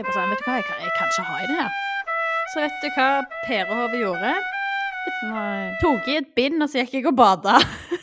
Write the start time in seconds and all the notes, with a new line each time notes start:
0.03 C5
0.40 D5
0.82 E5
1.22 F#5
1.62 G5
2.06 E5
2.45 F#5
3.30 E5
4.12 F#5
4.52 G5
4.91 F#5
5.34 E5